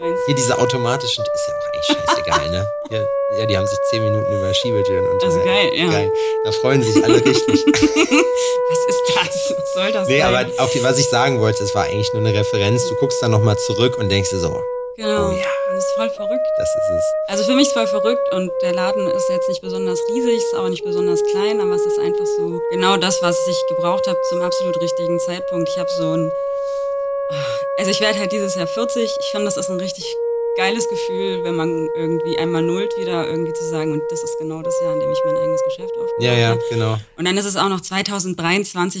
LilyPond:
\new Staff \with { instrumentName = "horn" } { \time 4/4 \tempo 4 = 52 b'4 d''4. cis''4. | b'4 a'2 b'4 | cis''4 b'2.~ | b'4 cis''4 dis''4 cis''4 |
c''4 ais'4 gis'4. ais'8 | c''2 cis''2~ | cis''2 ais'2~ | ais'2 c''4 ais'4 | }